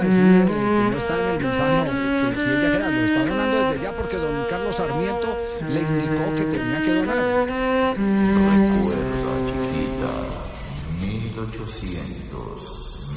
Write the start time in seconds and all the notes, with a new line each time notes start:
0.00 F#3
0.47 G#3
0.92 A#3
1.43 C4
1.86 C#4
2.34 D4
2.80 D#4
3.28 C4
3.75 A#3
5.60 D#3
6.57 D#4
7.05 B3
7.48 C4
7.96 G3
8.89 C3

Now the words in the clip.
de decir eh, que no está en el mensaje eh, que si ella queda, lo está donando desde ya porque don Carlos Sarmiento le indicó que tenía que donar. Recuerda, chiquita, 1800,